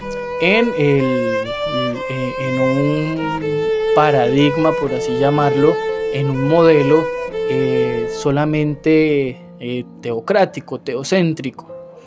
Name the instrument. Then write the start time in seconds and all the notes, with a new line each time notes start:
violin
0.00 B4
0.97 C5
1.45 D5
1.93 C5
3.16 A#4
3.41 A4
4.37 B4
4.88 A4
6.33 B4
7.31 A4